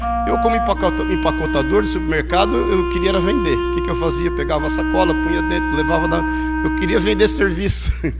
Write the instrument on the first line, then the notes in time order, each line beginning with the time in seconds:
clarinet
0.00 A#3
0.73 D#4
2.28 F4
4.54 D#4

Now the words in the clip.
Eu, como empacotador de supermercado, eu queria era vender. O que, que eu fazia? Pegava a sacola, punha dentro, levava na. Eu queria vender serviço,